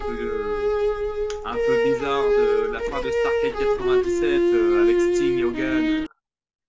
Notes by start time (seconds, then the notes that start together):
0.00 G#4
1.53 A#4
2.00 G#4
2.79 A#4
2.92 B4
3.02 A#4
3.53 G#4
3.79 F#4
4.03 F4
5.54 D#4